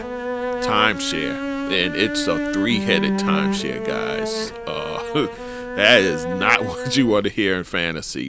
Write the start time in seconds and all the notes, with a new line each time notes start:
0.00 B3
0.90 C#4
1.80 D4
2.69 G3
3.58 A3
4.48 A#3
5.37 B3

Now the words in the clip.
timeshare and it's a three-headed timeshare, guys. Uh, that is not what you want to hear in fantasy.